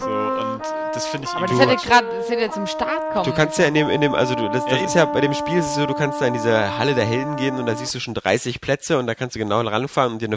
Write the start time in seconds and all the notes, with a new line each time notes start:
0.00 C4
0.59 D#4
1.24 F4
1.85 A#3
2.49 D#4
3.72 D4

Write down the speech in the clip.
So, und das finde ich Aber das hätte gerade, das hätte ja zum Start kommen. Du kannst ja in dem, in dem, also du, das, Ja, das ist ja bei dem Spiel ist es so, du kannst da in diese Halle der Helden gehen und da siehst du schon 30 Plätze und da kannst du genau ranfahren und dir eine